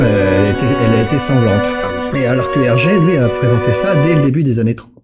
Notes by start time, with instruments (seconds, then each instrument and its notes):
0.00 cello B2, viola D4, violin B4 F#5
0.53 viola C#4, violin C#5
1.04 viola B3, cello B3, violin D5
2.12 cello A#3, viola F#4, violin C#5
3.21 cello B3, violin B4 D5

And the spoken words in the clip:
Elle a été elle a été sanglante. Ah oui. Et alors que Hergé, lui, a présenté ça dès le début des années 30.